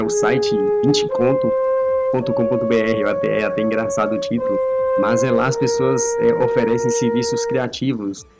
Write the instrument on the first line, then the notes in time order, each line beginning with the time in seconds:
horn
0.00 G#4
1.09 C5
2.19 C#5
4.37 C5
5.46 A#4